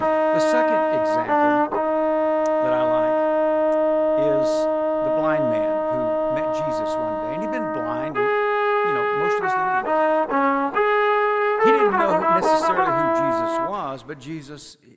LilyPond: \new Staff \with { instrumentName = "trombone" } { \time 4/4 \tempo 4 = 140 dis'2. d'4 | dis'1~ | dis'1~ | dis'1~ |
dis'2. gis'4~ | gis'2 fis'4 dis'4 | cis'4 gis'2 a'8 gis'16 fis'16 | e'16 dis'16 e'8 dis'8 e'16 fis'16 e'2 | }